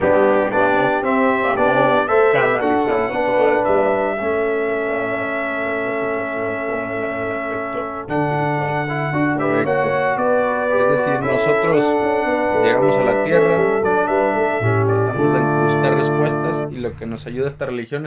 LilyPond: <<
  \new Staff \with { instrumentName = "trumpet" } { \time 4/4 \tempo 4 = 115 g'4 d''4 e''4 d''4 | e''4 fis''2 e''4~ | e''1~ | e''2.~ e''8 fis''8~ |
fis''2 e''8 fis''4 d''8~ | d''4. e''4 fis''4.~ | fis''8 e''2 d''8 e''4~ | e''8 d''2.~ d''8 | }
  \new Staff \with { instrumentName = "horn" } { \time 4/4 d'4 g'2. | c''8 b'8 a'4 b'2 | a'1~ | a'1~ |
a'2 b'8 cis''4 b'8~ | b'4. a'2 b'8~ | b'4. a'4. b'8 a'8 | g'4 f'2. | }
  \new Staff \with { instrumentName = "trombone" } { \time 4/4 b4 d'4 c'4 d'4 | a'8 g'8 fis'8 e'8 d'2 | cis'1~ | cis'2.~ cis'8 d'8~ |
d'4 e'8 fis'8 g'8 fis'4.~ | fis'8 g'8 fis'8 e'4 d'4.~ | d'4. cis'4 d'4. | cis'4 a2. | }
  \new Staff \with { instrumentName = "tuba" } { \time 4/4 g4 b4 c'4 b4 | a4 d'8 cis'8 b8 a8 g4 | a1~ | a2.~ a8 d8~ |
d4. d'4 ais4 b8~ | b4. cis'4 d'8 cis'8 b8 | a8 g4 a8 g8 fis8 g8 a8 | a,4 d2. | }
>>